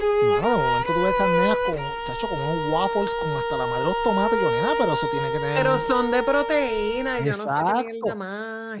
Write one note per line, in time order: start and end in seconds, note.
0.00 0.43 G#4
0.43 0.85 A#4
0.85 1.73 B4
1.77 7.25 A#4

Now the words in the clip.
y mano, de momento tuve esas nenas con, chacho, con unos waffles con hasta la madre de los tomates. y Yo, nena, pero eso tiene que tener. Pero son de proteína y yo no sé qué más.